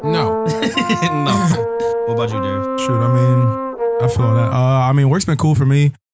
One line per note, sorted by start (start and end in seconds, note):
0.00 0.73 A3
0.73 1.49 F4
1.53 2.29 A#3
2.31 3.76 C4
3.76 4.14 A#3
4.17 4.55 C4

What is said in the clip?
No, no. What about you, Darius? Shoot, I mean, I feel all that. Uh, I mean, work's been cool for me.